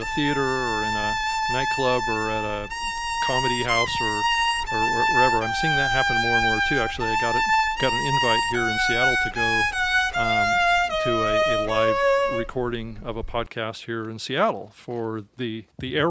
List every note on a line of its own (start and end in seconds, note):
0.00 2.70 A5
2.70 3.67 A#5
3.68 3.86 C6
3.86 4.64 A#5
4.66 5.41 A5
5.41 6.97 G5
7.00 7.76 A5
7.76 8.53 A#5
8.53 9.31 F#5
9.35 9.72 G#5
9.72 10.11 F#5
10.13 10.89 F5
10.89 11.67 D#5
11.68 12.46 C#5